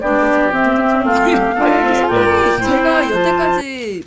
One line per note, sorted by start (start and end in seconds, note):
0.00 0.52 B3
0.00 0.51 D4
0.00 1.05 G4
0.00 0.52 D5
0.51 1.55 C4
0.51 1.03 C4
0.51 1.04 E5
1.03 1.55 A3
1.03 1.30 F4
1.03 2.07 F5
1.30 1.54 G4
1.54 1.82 D4
1.54 2.59 F4
1.54 2.06 A4
1.82 2.08 C4
2.07 2.60 A#3
2.07 2.60 D5
2.07 3.11 G5
2.59 3.13 C4
2.59 3.11 E4
2.59 3.61 C5
3.12 3.61 F3
3.12 3.61 F4
3.12 3.61 A5